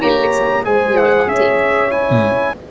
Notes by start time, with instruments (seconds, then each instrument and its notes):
0.00 tuba A#3, trombone G4, horn C#5, trumpet A#5
0.64 tuba G#3, trombone G#4, horn C5, trumpet G#5
0.96 trumpet F#5
1.27 tuba C#4, horn C#5, trumpet E5
1.90 trombone E4, trumpet G#5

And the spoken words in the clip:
vill liksom göra någonting. Mm.